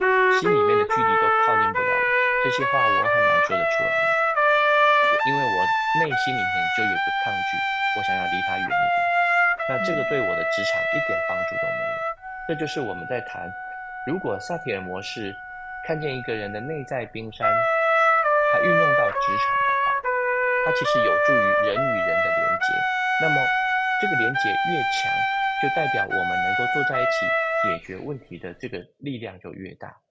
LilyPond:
\new Staff \with { instrumentName = "trumpet" } { \time 4/4 \tempo 4 = 69 fis'8 gis'8 a'4 b'4 cis''8 d''8 | e''4 d''4 a''4 fis''4 | g''2 f''4 e''4~ | e''2 fis''2~ |
fis''1 | e''4 d''4 cis''4 b'4 | d''4 e''4 fis''2 | g''2 fis''4 e''4 | }